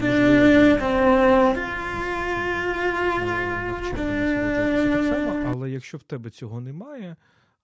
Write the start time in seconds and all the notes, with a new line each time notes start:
0.00 D4
0.79 C4
1.55 F4
3.96 D4